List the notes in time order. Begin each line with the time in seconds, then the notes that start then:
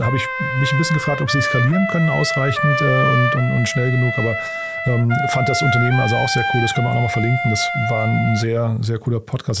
0.01 C5
1.26 D5
1.71 E5
2.55 D5
3.36 E5
5.09 F5
5.90 G5
6.74 F5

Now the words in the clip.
Habe ich mich ein bisschen gefragt, ob sie skalieren können ausreichend äh, und, und, und schnell genug. Aber ähm, fand das Unternehmen also auch sehr cool. Das können wir auch nochmal verlinken. Das war ein sehr, sehr cooler Podcast.